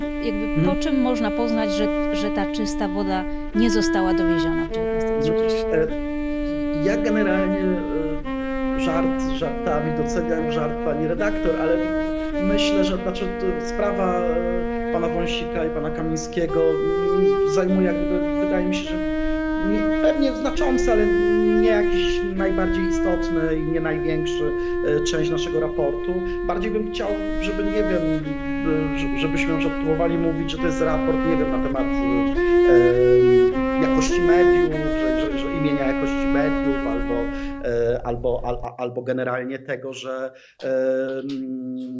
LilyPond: \new Staff \with { instrumentName = "viola" } { \time 4/4 \tempo 4 = 51 d'2. e'4 | a4 d'2 c'4 | ais4. dis'4 d'8 ais4~ | ais2 g'4 d'4 |
dis'4. f'4. e'4 | f'2. dis'4 | cis'2 c'4 cis'8 f'8 | fis'8 c'8 f'8 dis'8 cis'2 | }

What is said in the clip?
Jakby mhm. po czym można poznać, że, że ta czysta woda nie została dowieziona w 19.30? E, ja generalnie żart żartami, doceniam żart pani redaktor, ale myślę, że znaczy, sprawa e, pana Wąsika i pana Kamińskiego zajmuje, jak gdyby, wydaje mi się, że pewnie znaczący, ale nie jakiś najbardziej istotny i nie największy e, część naszego raportu. Bardziej bym chciał, żeby, nie wiem, żebyśmy na przykład próbowali mówić, że to jest raport, nie wiem, na temat e, jakości mediów, że, że, że imienia jakości mediów albo, e, albo, al, albo generalnie tego, że